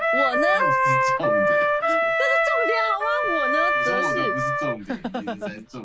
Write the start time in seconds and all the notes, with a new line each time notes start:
0.00 E5
0.31 D5
0.59 C5
1.22 D5
1.81 E5
2.99 D5